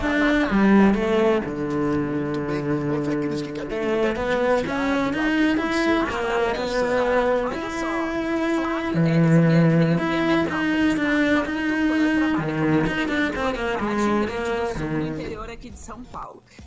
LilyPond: \new Staff \with { instrumentName = "cello" } { \time 4/4 \tempo 4 = 126 d'4 g4 a4 d4~ | d2.~ d8. a16~ | a8. b4 cis'4 dis'4 e'16~ | e'8. ais4 b2 e'16~ |
e'2~ e'8. e4~ e16~ | e4 e'4 dis'4 d'4 | dis'2 dis4 dis'8 d'8 | c'8 ais8 gis4 ais4 dis4 | }